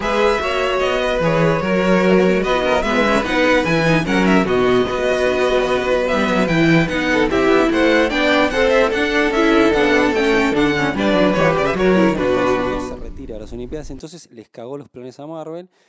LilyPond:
<<
  \new Staff \with { instrumentName = "violin" } { \time 4/4 \tempo 4 = 148 e''2 dis''4 cis''4~ | cis''2 dis''4 e''4 | fis''4 gis''4 fis''8 e''8 dis''4~ | dis''2. e''4 |
g''4 fis''4 e''4 fis''4 | g''4 fis''8 e''8 fis''4 e''4 | fis''4 g''4 fis''4 d''4 | cis''8 d''16 e''16 cis''4 b'2 | }
  \new Staff \with { instrumentName = "violin" } { \time 4/4 b'4 cis''4. b'4. | ais'2 b'8 ais'8 b'4~ | b'2 ais'4 fis'4 | b'1~ |
b'4. a'8 g'4 c''4 | d''4 c''4 a'2~ | a'2. b'4~ | b'4 ais'4 fis'2 | }
  \new Staff \with { instrumentName = "viola" } { \time 4/4 gis'4 fis'2 gis'4 | fis'2. b8 cis'8 | dis'4 e'8 dis'8 cis'4 b4 | fis'2. b4 |
e'4 dis'4 e'2 | d'4 a'4 d'4 e'4 | d'4 cis'4 d'8 cis'8 d'4 | g'4 fis'8 e'8 d'2 | }
  \new Staff \with { instrumentName = "cello" } { \time 4/4 gis4 ais4 b4 e4 | fis2 b4 gis4 | b4 e4 fis4 b,4 | b2. g8 fis8 |
e4 b4 c'8 b8 a4 | b4 c'4 d'4 cis'4 | b4 a4 d4 g8 fis8 | e8 cis8 fis4 b,2 | }
>>